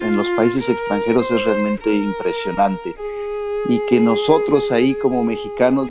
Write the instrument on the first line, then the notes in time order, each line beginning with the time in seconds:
violin
0.00 F4
0.59 A#4
1.18 C5
1.80 A#4
2.95 G#4